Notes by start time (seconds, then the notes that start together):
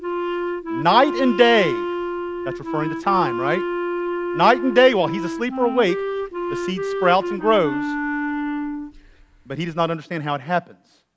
0.00 F4
0.62 E4
0.87 F4
2.61 E4
3.03 F4
4.98 E4
5.47 C4
5.85 G4
6.30 F4
6.73 G4
7.18 F4
7.37 D#4
7.60 D4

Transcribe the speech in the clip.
Night and day, that's referring to time, right? Night and day, while he's asleep or awake, the seed sprouts and grows, but he does not understand how it happens.